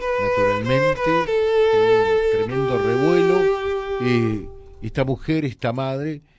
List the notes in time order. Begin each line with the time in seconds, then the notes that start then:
0.00 B4
0.64 C5
0.95 B4
1.26 A4
2.49 G4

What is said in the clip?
naturalmente generó un tremendo revuelo. Eh, esta mujer, esta madre,